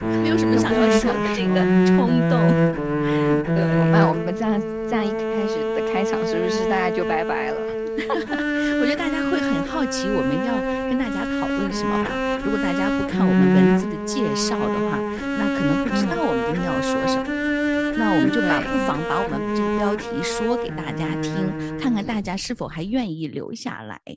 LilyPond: \new Staff \with { instrumentName = "cello" } { \time 4/4 \tempo 4 = 87 a,4 a8 gis8 fis4 e4 | d4 e4 a2~ | a1 | d'4 cis'4 c'2 |
cis'4 gis8 c'8 cis'4 fis4 | gis2 cis'4 c'16 ais8. | c'4 d'4 dis'8 d'8 c'8 ais8 | gis4 ais4 dis2 | }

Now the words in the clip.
没有什么想要说的这个冲动。对，怎么办？我们这样这样一开始的开场，是不是大家就拜拜了？我觉得大家会很好奇我们要跟大家讨论什么吧。如果大家不看我们文字的介绍的话，那可能不知嗯道我们今天要说什么。那我们就把不妨把我们这个标题说给大家听，看看大家是否还愿意留下来